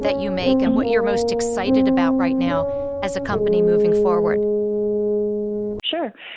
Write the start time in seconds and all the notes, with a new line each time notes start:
0.00 C#4
0.44 C4
0.83 A#3
1.66 C4
2.47 C#4
3.31 G#3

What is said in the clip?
that you make and what you're most excited about right now as a company moving forward. Sure.